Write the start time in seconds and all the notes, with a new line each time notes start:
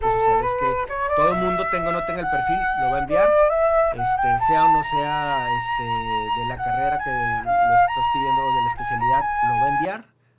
0.01 A4
0.42 B4
0.89 C#5
1.08 D5
1.30 E5
2.20 F#5
3.09 D5
3.49 E5
3.96 F#5
4.17 G5
4.39 A5
4.82 A#5
6.57 F#5
6.98 G#5
7.45 F5
7.87 A#5
8.77 G#5
8.99 A#5
9.20 G#5